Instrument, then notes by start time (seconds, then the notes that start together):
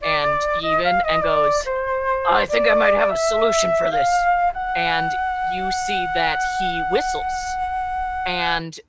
flute
0.01 D5
0.62 D#5
0.83 F5
1.04 D#5
1.22 D5
1.65 C5
2.49 D5
3.09 E5
3.91 F5
4.53 F#5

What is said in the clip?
and Yevon, and goes, I think I might have a solution for this. And you see that he whistles and